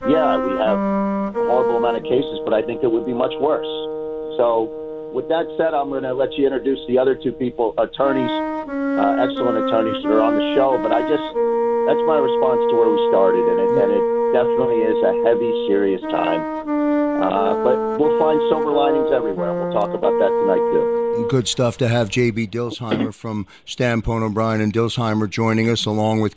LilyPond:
\new Staff \with { instrumentName = "bassoon" } { \time 4/4 \tempo 4 = 90 c'4 g4 ais4 dis4~ | dis1~ | dis1 | dis'4 cis'4 c'4 d'4 |
dis'4 ais2.~ | ais1 | dis'4 d'4 a4 ais4 | dis4 f4 ais2 | }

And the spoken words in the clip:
Yeah, we have a horrible amount of cases, but I think it would be much worse. So with that said, I'm going to let you introduce the other two people, attorneys, uh, excellent attorneys that are on the show. But I just that's my response to where we started, and it and it definitely is a heavy, serious time uh, but we'll find silver linings everywhere, and we'll talk about that tonight too. Good stuff to have JB Dilsheimer from Stampone O'Brien and Dilsheimer joining us, along with